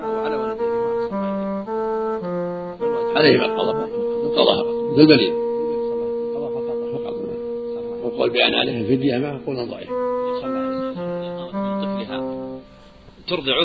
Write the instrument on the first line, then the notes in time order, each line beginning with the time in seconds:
bassoon
0.00 A3
0.57 A#3
1.09 G3
1.64 A3
2.20 F3
2.79 A#3
3.35 A3
3.88 A#3
9.86 B3
10.41 C4
10.94 F3
11.51 G3
12.05 C3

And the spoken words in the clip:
أو على ولديهما. أحسن الله إليك. ما الواجب؟ عليهما القضاء القضاء فقط. مثل البليغ. الله القضاء فقط. فقط. والقول بأن عليه الفدية ما قول ضعيف. صلى الله عليه إذا قامت من طفلها ترضع